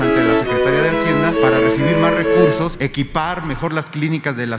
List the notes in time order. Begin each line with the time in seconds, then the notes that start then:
0.00 C#4 E4 G#4 E5
0.23 A4
0.42 B3 F#4 B4 D#5
0.69 A3
0.89 G#3 E4 E5
1.31 A3 A4 C#5
1.78 G#3 B4 D5
2.21 A3 A4 C#5